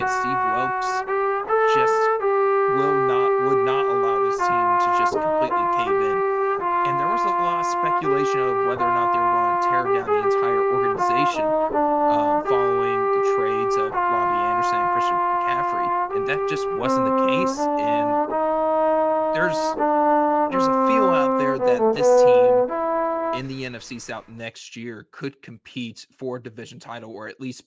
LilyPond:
\new Staff \with { instrumentName = "trombone" } { \time 4/4 \tempo 4 = 82 fis'4. g'8 a'4 g'4~ | g'2 f'4 dis'8 f'8 | g'4 f'2 g'4 | f'4. g'16 gis'16 g'4 f'8 dis'8 |
d'4 g'2 f'4~ | f'2 g'4 c'4 | d'4 dis'2 d'4 | c'4. b16 a16 b4 e'4 | }